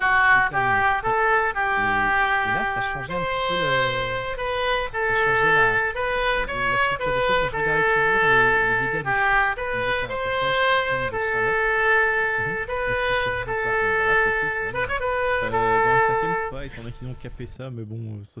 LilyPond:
\new Staff \with { instrumentName = "oboe" } { \time 4/4 \tempo 4 = 116 fis'4 g'4 a'4 g'4~ | g'2 c''2~ | c''8 b'4 a'2 b'8~ | b'8 cis''4 b'4 a'4.~ |
a'4. g'4 b'4 c''8~ | c''4. a'2~ a'8~ | a'8 b'4. a'2~ | a'8 b'16 cis''16 b'4 a'2 | }